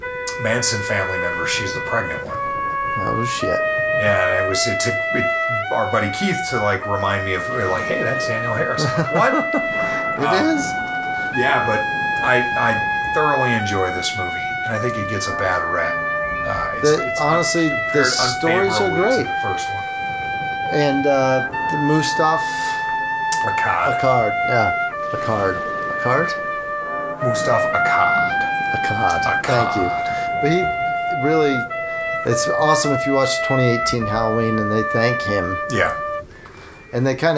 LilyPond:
\new Staff \with { instrumentName = "trumpet" } { \time 4/4 \tempo 4 = 53 b'2 cis''4 dis''4 | e''4 fis''4 dis''2 | e''4 fis''4 gis''2 | fis''4 d''2 e''4 |
fis''4 g''2 a''4~ | a''4 f''4 d''2 | dis''8 f''8 g''4 f''2 | e''8 d''8 e''4 d''2 | }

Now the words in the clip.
Manson family members. She's the pregnant one. Oh shit! Yeah, and it was it took it, our buddy Keith to like remind me of like, hey, that's Danielle Harris. Like, what? It is. Yeah, but I I thoroughly enjoy this movie, and I think it gets a bad rap. Uh, it's, The- it's honestly, the stories are great. The first one. And uh, the Mustaf Akkad. Akkad. Yeah, Akkad. Akkad. Mustafa Akkad. Akkad. Thank you. But he really, it's awesome if you watch 2018 Halloween and they thank him. Yeah. And they kind